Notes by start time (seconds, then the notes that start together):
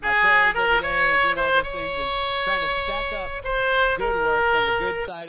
0.02 G#4
0.54 A#4
0.82 C#5
1.35 C5
1.63 C#5
3.44 C5
3.99 A#4